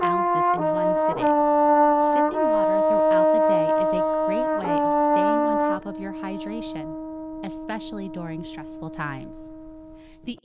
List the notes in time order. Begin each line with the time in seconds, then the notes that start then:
0.00 F4
0.57 D#4
1.19 D4
2.32 D#4
4.64 D4
5.78 D#4